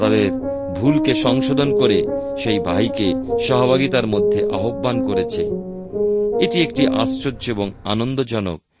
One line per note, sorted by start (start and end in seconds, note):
0.00 0.41 C4
0.41 0.82 C#4
0.84 1.22 D#4
1.22 1.63 C4
1.64 2.04 G#3
2.06 2.45 C#4
2.45 2.66 A#3
2.66 2.86 C4
2.86 3.04 C#4
3.04 3.24 C4
3.28 3.46 A#3
3.46 3.67 G#3
3.67 4.08 F#3
4.10 4.50 G#3
4.50 4.91 C#4
4.91 5.11 C4
5.11 5.31 A#3
5.31 5.49 G#3
5.49 5.89 F#3
5.93 6.32 G#3
6.32 6.73 A#3
6.76 7.17 C4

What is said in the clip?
তাদের ভুলকে সংশোধন করে সেই ভাইকে সহভাগিতার মধ্যে আহ্বান করেছে। এটি একটি আশ্চর্য এবং আনন্দজনক,